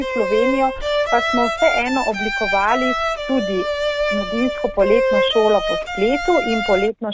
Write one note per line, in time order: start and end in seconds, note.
0.00 0.80 C5
0.81 1.06 D5
1.06 1.57 E5
1.57 1.84 F5
1.85 2.12 A5
2.13 2.66 G5
2.67 3.17 E5
3.17 4.76 D5
4.80 5.30 C5
5.30 5.83 D#5
5.86 6.90 F5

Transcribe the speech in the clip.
v Slovenijo, pa smo vseeno oblikovali tudi mladinsko poletno šolo po spletu in poletno